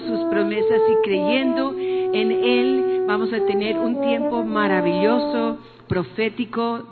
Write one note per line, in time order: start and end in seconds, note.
0.00 0.54 E4
0.54 1.10 A4
1.11 1.39 D4
1.39 1.67 E4
1.68 3.35 F#4
3.35 3.63 G4
3.64 3.91 E4
3.91 4.18 C#4
4.18 4.32 D4
4.33 4.47 E4
4.49 5.61 D4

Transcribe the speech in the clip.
sus promesas y creyendo en Él, vamos a tener un tiempo maravilloso, profético